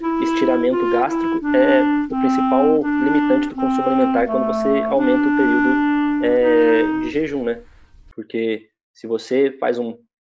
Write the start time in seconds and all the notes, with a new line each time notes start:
0.00 E4
0.69 F4
1.06 E4
1.40 D4
2.08 C4
2.79 D4
3.54 C4
4.24 A3
4.95 D4
6.40 D#4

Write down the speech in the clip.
estiramento gástrico é o principal limitante do consumo alimentar quando você aumenta o período é, de jejum, né? Porque se você faz um,